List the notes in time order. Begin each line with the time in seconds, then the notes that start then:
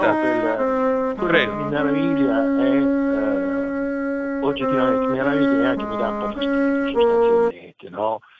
0.00 D#4
0.57 C4
1.16 G#3
1.73 C#4
4.59 C4
5.19 C#4
5.75 G#3
6.34 C#4
6.94 A#3